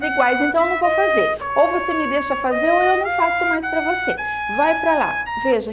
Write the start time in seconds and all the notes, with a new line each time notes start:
0.00 F#5
0.58 E5
0.82 D#5
1.40 C#5
2.49 D#5
3.04 F5
3.61 F#5
4.17 G#5
5.26 A#5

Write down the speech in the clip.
iguais, então eu não vou fazer. Ou você me deixa fazer ou eu não faço mais para você. Vai para lá. Veja,